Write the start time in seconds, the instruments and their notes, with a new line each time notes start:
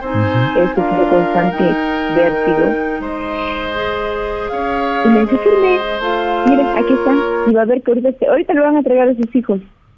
0.00 bassoon C4, clarinet D#4, oboe C5, flute G#5
0.74 bassoon D4, clarinet F4, oboe A#4, flute F5
1.49 clarinet D#4, bassoon D#4, flute G5
2.25 bassoon D#3
2.99 bassoon G#3, oboe C5, flute D#5
3.74 clarinet G#4
4.48 bassoon C#4, oboe C#5, flute F5
5.25 bassoon G#3, oboe C5, flute D#5
5.99 bassoon A3, clarinet F4, flute F5
6.75 bassoon A#3, oboe A#4, flute C#5